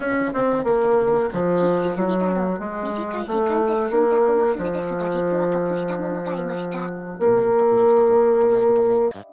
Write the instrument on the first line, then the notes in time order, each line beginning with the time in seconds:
bassoon
0.00 C#4
0.33 C4
0.64 A#3
1.32 F3
1.96 F#3
2.59 G#3
3.27 A3
3.90 A#3
4.58 F3
7.18 A#3